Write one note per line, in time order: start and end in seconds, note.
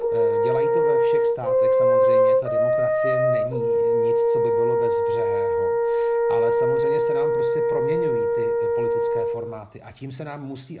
0.00 1.40 A#4
1.42 2.45 C5
2.45 3.49 D#5
3.51 9.62 A#4